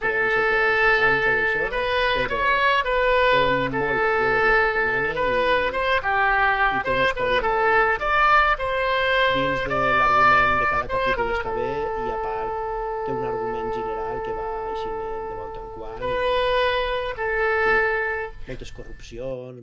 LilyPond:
\new Staff \with { instrumentName = "oboe" } { \time 4/4 \tempo 4 = 105 a'2. b'4 | cis''4 b'4. a'4.~ | a'4 b'4 c''8 g'4. | c''8 b'8 a'4 d''4 c''4~ |
c''4 d''2 c''8 ais'8 | a'1~ | a'1 | b'2 a'2 | }